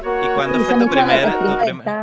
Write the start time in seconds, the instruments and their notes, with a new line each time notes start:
0.00 bassoon A#3, clarinet F#4, oboe C#5, flute F#5
0.40 bassoon B3, oboe D#5, flute G#5
0.84 bassoon C#4, clarinet F4, oboe C#5
1.02 oboe B4
1.21 bassoon D#4, clarinet F#4, oboe A#4, flute F#5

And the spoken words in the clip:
¿Y cuándo fue tu primer, tu,